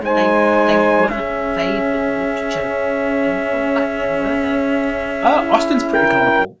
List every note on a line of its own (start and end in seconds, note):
0.00 1.07 G#3
0.00 1.08 D#4
0.00 1.11 C5
0.00 1.09 G#5
1.09 5.37 C#4
1.09 6.45 C#4
1.09 5.92 G#4
1.09 5.91 E5
5.37 6.44 E4
5.92 6.45 A#4
5.92 6.45 G5